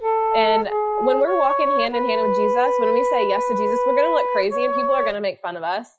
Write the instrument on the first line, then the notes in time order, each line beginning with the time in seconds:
saxophone
0.00 A4
0.66 G#4
1.24 C#5
1.90 B4
4.48 C#5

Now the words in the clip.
And when we're walking hand in hand with Jesus, when we say yes to Jesus, we're going to look crazy and people are going to make fun of us.